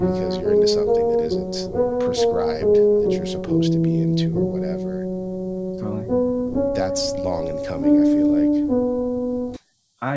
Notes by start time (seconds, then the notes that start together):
0.00 F#3
0.43 G#3
0.87 A#3
1.29 F#3
1.74 B3
2.16 A#3
2.61 G#3
3.05 F#3
3.47 E3
4.35 F#3
6.08 B3
6.54 C#4
7.82 D4
8.68 B3